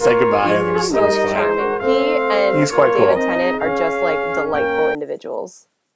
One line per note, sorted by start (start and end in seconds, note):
0.00 0.43 A#3
0.00 0.89 F4
0.00 0.44 A#4
0.00 0.92 C#5
0.43 0.88 F3
0.43 0.91 G#4
0.91 1.35 G3
0.91 1.58 D#4
0.91 1.35 A#4
0.91 1.35 D#5
1.35 1.80 G#3
1.35 1.58 G#4
1.35 1.79 C5
1.58 1.80 F#4
1.58 1.80 A#4
1.79 2.72 A3
1.79 2.70 C4
1.79 2.68 C5
1.79 2.69 F5
2.68 3.15 A#3
2.68 3.16 F4
2.68 3.36 A#4
2.68 3.14 C#5
3.14 3.60 C4
3.14 3.62 D#4
3.14 3.59 D#5
3.40 4.52 G#4
3.59 4.95 C#4
3.59 4.53 C#4
3.59 4.50 F5
4.52 4.95 A#3
4.52 4.95 A#4
4.52 4.95 G5